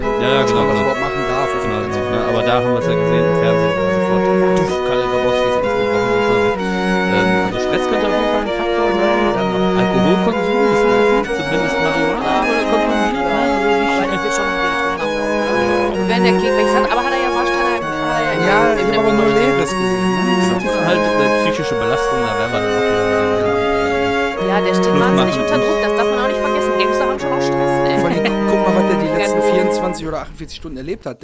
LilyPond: <<
  \new Staff \with { instrumentName = "violin" } { \time 4/4 \tempo 4 = 64 e''2 dis''4 cis''4~ | cis''4 dis''4 f''4 fis''4 | dis''4 d''4 dis''4 f''4 | fis''4 dis''16 gis''16 dis''16 fis''16 f''4 fis''4 |
gis''4 ais''4 gis''4 fis''4 | f''4 ais''4 gis''4 fis''4~ | fis''4 f''4 dis''2~ | dis''4 cis''4 dis''4 c''4 | }
  \new Staff \with { instrumentName = "flute" } { \time 4/4 b'4 cis''4. b'4. | ais'4 b'2 ais'4 | fis'8 gis'8 ais'2 b'4 | ais'4 gis'2 cis''4 |
b'4 ais'8 c''8 cis''4. c''8 | cis''2 c''4 cis''4 | dis''4. cis''2~ cis''8 | c''4 gis'4 ais'4 gis'4 | }
  \new Staff \with { instrumentName = "horn" } { \time 4/4 gis'4 fis'2 gis'4 | fis'2 gis'4 cis'4 | dis'4 f'4 fis'4 gis'4 | cis'4 dis'4 cis'8 gis'16 cis'4~ cis'16 |
dis'8 f'8 fis'4 f'4 dis'8 gis'8~ | gis'4 fis'8 f'8 dis'4 ais'4 | gis'2 ais'4 gis'4 | fis'4 f'4 dis'2 | }
  \new Staff \with { instrumentName = "cello" } { \time 4/4 gis4 ais4 b4 e4 | fis4 b4 gis4 fis4 | b4 ais8 gis8 fis4 gis4 | ais4 c'4 cis'4 ais4 |
gis4 fis8 gis8 ais4 dis4 | cis4 fis4 gis4 ais4 | c'4 cis'4 fis4 gis4~ | gis4 cis4 g4 gis4 | }
>>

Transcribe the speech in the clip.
ja, dass genau, man das genau. überhaupt machen darf. Genau, genau. Ne? Aber so. da haben wir es ja gesehen, im Fernsehen war ja sofort, Ja. Mhm. puff, Kalle Grabowski ist ausgebrochen und so, ne? Ähm, also Stress könnte auf jeden Fall ein Faktor sein. Dann noch Alkoholkonsum, wissen wir jetzt nicht. Zumindest Marihuana Ach, wurde konsumiert, ja. ne? Also nicht Aber der wird schon noch ein Bier getrunken haben, glaube ich, oder? Ja, Wenn der Kek welches hat. Aber hat er ja Warsteiner, im, hat er ja immer ja, ich habe aber nur Leeres gesehen. Ne? Ist Genau, halt halt äh, psychische Belastung, da wären wir dann auch wieder bei diesem, Ja. äh, ne? Ja, der steht Schluss wahnsinnig machen unter Druck. Das darf man auch nicht vergessen. Gangster haben schon auch Stress, ne? Vor allem, gu- guck mal, was der die letzten Ganoven. 24 oder 48 Stunden erlebt hat.